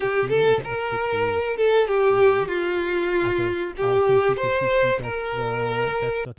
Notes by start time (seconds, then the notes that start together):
0.00 G4
0.29 A4
0.64 A#4
1.56 A4
1.87 G4
2.48 F4
3.77 G4
4.36 C5
5.03 A#4